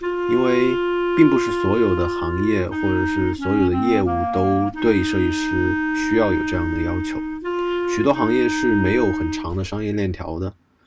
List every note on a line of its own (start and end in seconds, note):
0.00 2.68 F4
2.68 3.35 D#4
3.38 3.70 C#4
3.70 4.04 C4
4.04 4.72 A#3
4.73 7.41 D#4
7.41 8.09 F4
8.11 9.46 D#4